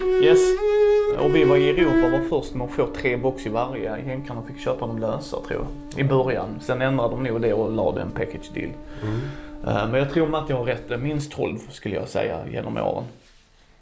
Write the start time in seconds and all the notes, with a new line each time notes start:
0.00 F#4
0.57 G#4
1.19 F#4
1.76 E4
2.32 D4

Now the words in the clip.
Yes. Och vi var i Europa och var först med att få tre box i varje. Jänkarna fick köpa dem lösa tror jag. I början. Sen ändrade de nog det och lade en package deal. Mm. Eh, Men jag tror Matti har rätt. Minst 12 skulle jag säga genom åren.